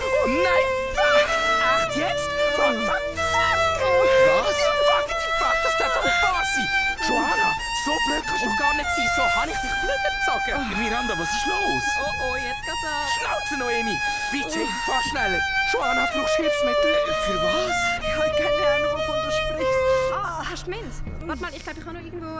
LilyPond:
\new Staff \with { instrumentName = "violin" } { \time 4/4 \tempo 4 = 95 c''4. d''8 e''4 d''4~ | d''4 e''4 c''4 d''4 | e''4. f''8 g''4 a''4 | ais''4 a''4 f''4 g''4~ |
g''4 gis''2. | ais''4 gis''2 ais''4 | g''4 f''8 dis''8 d''4 dis''4 | f''8 dis''8 d''4 dis''4 c''4 | }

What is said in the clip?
Oh nein, fuck! Echt jetzt? Fuck, fuck, fuck! Was? Ja, fuck, die fuck, das darf nicht wahr sein! Joanna, so blöd kannst du doch gar nicht sein. So habe ich dich nicht erzogen. Äh, Miranda, was ist los? Oh oh, jetzt geht's ab. Schnauze, Noemi! Vijay, fahr schneller! Joanna, brauchst du Hilfsmittel? Äh, für was? Ich habe keine Ahnung, wovon du sprichst. Ah, hast du Minz? Warte mal, ich glaube, ich habe noch irgendwo...